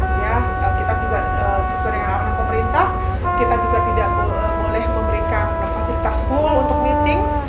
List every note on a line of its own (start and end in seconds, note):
0.00 3.20 F#4
3.23 4.28 F4
4.28 6.42 E4
6.45 7.47 D4